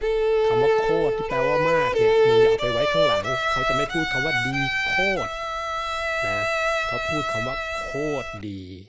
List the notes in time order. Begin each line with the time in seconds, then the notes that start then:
0.01 A4
1.29 B4
1.93 A4
2.58 D5
3.24 E5
3.89 F#5
4.52 G5
5.16 E5